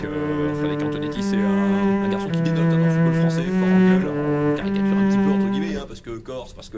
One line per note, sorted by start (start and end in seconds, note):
0.00 1.15 D3
1.15 2.28 G3
2.28 3.44 E3
3.44 4.01 F#3
4.02 4.59 D3
4.60 5.75 G3